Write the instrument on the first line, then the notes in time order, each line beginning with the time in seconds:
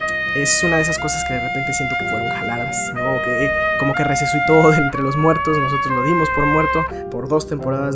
trumpet
0.00 D#5
0.98 F5
2.95 D#5
3.93 F5
4.92 C#5
5.89 C5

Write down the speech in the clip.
es una de esas cosas que de repente siento que fueron jaladas, ¿no? Que como que resucitó entre los muertos, nosotros lo dimos por muerto por dos temporadas